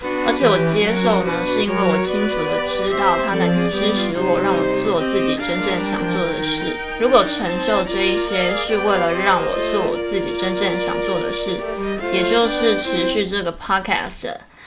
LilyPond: <<
  \new Staff \with { instrumentName = "violin" } { \time 4/4 \tempo 4 = 145 b'2 ais'4 b'4 | cis''4 d''2 e''4 | d''2 c''2 | dis''4 f''4 g''2~ |
g''2 a''4 ais''4 | f''4 g''8 f''8 dis''2 | d''1~ | d''8 dis''8 f''4 g''2 | }
  \new Staff \with { instrumentName = "violin" } { \time 4/4 fis'4 g'4 fis'2 | ais'4 b'2 c''4 | a'8 gis'8 g'8 f'8 dis'2 | g'4 ais'2.~ |
ais'2 c''4 d''4~ | d''2 c''2 | ais'1~ | ais'4 c''4 d''4 c''4 | }
  \new Staff \with { instrumentName = "viola" } { \time 4/4 d'4 cis'2 d'4 | fis'2 g'2 | c'4 b4 g2 | c'4 d'2 dis'4~ |
dis'2. f'4 | ais'8 gis'8 g'2 f'4~ | f'1 | g'4 f'4 d'4 e'4 | }
  \new Staff \with { instrumentName = "cello" } { \time 4/4 b4 e4 fis4 b,4 | fis4 b2 c'4 | f4 g4 c2 | c'4 ais8 gis8 g8 f8 dis4 |
dis'4 d'4 c'4 ais4~ | ais4 b4 c'8 ais8 a4 | ais1 | a8 g8 a4 b4 c'4 | }
>>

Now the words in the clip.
而且我接受呢，是因为我清楚的知道他能支持我，让我做自己真正想做的事。如果承受这一些是为了让我做我自己真正想做的事，也就是持续这个 podcast